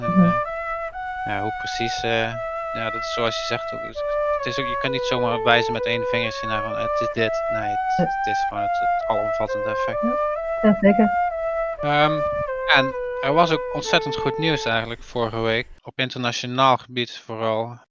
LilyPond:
\new Staff \with { instrumentName = "flute" } { \time 4/4 \tempo 4 = 130 d''4 e''4 fis''2~ | fis''4 e''2.~ | e''8 d''4 cis''4 b'4 a'8~ | a'8 b'4 cis''4 d''4 e''8~ |
e''8 fis''4 g''4 f''4 e''8~ | e''8 c''4 d''4 e''4 f''8~ | f''8 e''4 d''4. c''4 | b'2 a'2 | }